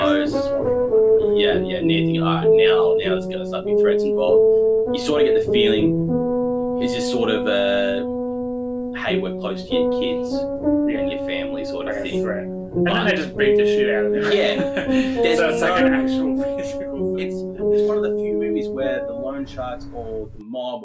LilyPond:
\new Staff \with { instrumentName = "tuba" } { \time 4/4 \tempo 4 = 99 d'8 cis'8 b8 a8 gis8 fis8 e4 | a4 fis4 gis4 a4 | b8 a8 gis8 e8 b2~ | b2. fis4 |
b4 cis'8 d'8 cis'2 | fis4 f8 fis8 gis2 | cis'8 c'8 ais4 c'4 cis'4 | fis4 gis2 cis'4 | }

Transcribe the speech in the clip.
close. than just wanting the money. Back. Yeah, yeah. And you're thinking, all right, now, now there's going to start to be threats involved. You sort of get the feeling, is this sort of a, hey, we're close to your kids Yeah, and your family sort of like a thing. And then they just beat the shit out of him. Yeah. There's so it's like an no- actual physical thing. It's it's one of the few movies where the loan sharks or the mob